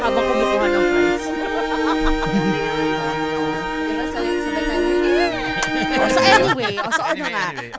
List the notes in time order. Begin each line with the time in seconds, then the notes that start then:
0.00 C4 G4 C5 D#5
0.60 D4 F4 F5
0.91 A#4
1.18 D#4 G5
2.35 D#3
3.54 D#4
4.13 D4 F4 A#5
4.44 D#4
4.72 F4
5.03 G#5
5.29 D#4 G5
5.89 C4 C5
6.17 G#5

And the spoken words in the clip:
habang kumukuha ng fries. oo, grabe yun. O, tingnan mo. O, diba, Ay, sabay, sabay tayo ngayon, yeah! Oh, so anyway, oh, so ano Anyway, nga, anyway, oh.